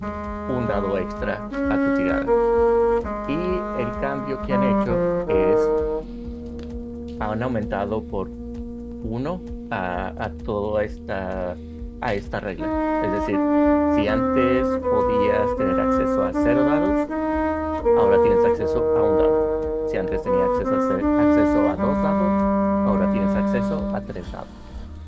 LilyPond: \new Staff \with { instrumentName = "bassoon" } { \time 4/4 \tempo 4 = 80 gis2 cis'4 ais4 | gis2 g8 f8 dis4 | ais1~ | ais1~ |
ais8. dis'4 d'4 c'4 b16~ | b8. c'4 d'4 dis'4 ais16~ | ais8. dis2~ dis16 b8 c'8 | d'4 g2. | }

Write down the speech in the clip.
un dado extra a tu tirada. Y el cambio que han hecho es, han aumentado por 1 a, toda esta, a esta regla. Es decir, si antes podías tener acceso a cero dados, ahora tienes acceso a un dado. Si antes tenías acceso a, acceso a dos dados, ahora tienes acceso a tres dados.